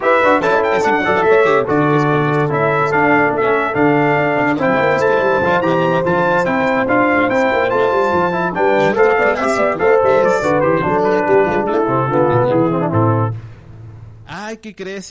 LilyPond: <<
  \new Staff \with { instrumentName = "trumpet" } { \time 4/4 \tempo 4 = 144 e''4 a''8 g''8 fis''4 e''4 | d''2 e''4 f''4 | e''4 f''2 g''4 | a''4. ais''4 a''4 g''8~ |
g''8 f''4 g''4 a''4.~ | a''8 g''4 f''4 e''4 f''8 | e''8 d''4 c''4 b'4. | a'2 gis'4 a'4 | }
  \new Staff \with { instrumentName = "horn" } { \time 4/4 b'4 a'4. d''8 cis''4 | a'1~ | a'2. c''4~ | c''1~ |
c''1~ | c''8 b'4 c''8 d''8 e''8 d''8 c''8~ | c''4 b'4 a'4 g'8 f'8 | e'4 f'4 e'2 | }
  \new Staff \with { instrumentName = "trombone" } { \time 4/4 g'8 fis'8 e'4 d'8 a'4 g'8 | fis'2 e'4 d'4~ | d'16 cis'8. d'2 e'4~ | e'4 f'8 g'4 f'4 e'8~ |
e'8 f'4 e'4 f'4. | e'8 d'4 a'4 g'4 a'8~ | a'4 fis'8 g'8 d'2~ | d'8 c'8 b4. c'16 d'16 c'4 | }
  \new Staff \with { instrumentName = "tuba" } { \time 4/4 e'8 d'8 cis'4 d'8 fis8 a4 | d2 cis'4 d'4 | a4 d4 d'4 c'8 ais8 | a8 g8 f8 e4 f4 c'8~ |
c'8 d'4 c'8 ais8 a8 g8 f8~ | f8 g4 a8 b8 c'8 b8 a8 | g8 fis8 d8 e8 fis4 g8 gis8 | a8 c8 d8 b,8 e4 a,4 | }
>>